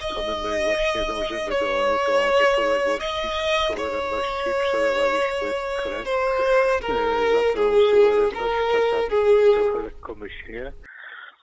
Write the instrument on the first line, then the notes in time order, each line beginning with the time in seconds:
violin
0.00 D#5
1.50 C#5
2.99 D#5
3.77 C#5
6.04 C5
6.81 A#4
7.55 G#4
8.34 A#4
9.09 G#4